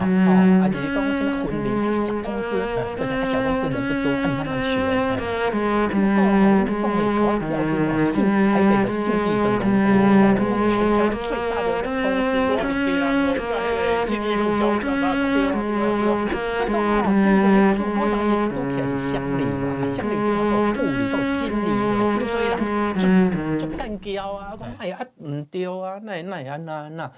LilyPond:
\new Staff \with { instrumentName = "cello" } { \time 4/4 \tempo 4 = 81 fis4 cis'4 gis4 ais4 | c'4 cis'4 c'4 ais8 gis8 | g4 gis4 dis4 g4 | gis4 g4 gis4 ais4 |
c'4 cis'4 ais4 gis4 | cis'4 gis4 ais8 gis8 g4 | gis4 cis2 gis4 | cis'4 gis4 ais8 gis8 fis8 dis8 | }